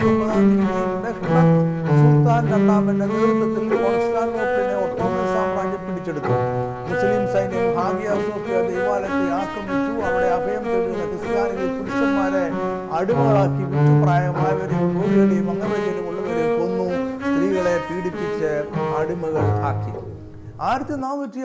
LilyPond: \new Staff \with { instrumentName = "double bass" } { \time 4/4 \tempo 4 = 96 a8 g8 fis4 e4 d4 | g4 a4 ais4 b4 | fis2 b,4 b4 | ais8 fis8 gis8 ais8 b8 cis'8 dis'8 cis'8 |
b4 ais8 gis8 ais8 c'8 cis'4 | fis4 cis4 d4 dis8 f8 | g4 gis4 ais4 c'8 cis'8 | dis'4 gis4 dis4 gis,4 | }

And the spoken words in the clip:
ഒമ്പതാം തീയതി മെഹ്മത്ത് സുൽത്താൻ രണ്ടാമന്റെ നേതൃത്വത്തിൽ കോൺസ്റ്റാന്റോപ്പിളിനെ ഒട്ടോമൻ സാമ്രാജ്യം പിടിച്ചെടുത്തു. മുസ്ലിം സൈന്യം ഹാഗിയ സോഫിയ ദൈവാലയത്തെ ആക്രമിച്ചു. അവിടെ അഭയം തേടിയിരുന്ന ക്രിസ്ത്യാനികളിൽ പുരുഷന്മാരെ അടിമകളാക്കി വിറ്റു. പ്രായമായവരെയും രോഗികളെയും അംഗവൈകല്യം ഉള്ളവരെയും കൊന്നു. സ്ത്രീകളെ പീഡിപ്പിച്ച് അടിമകൾ ആക്കി. ആയിരത്തി നാനൂറ്റി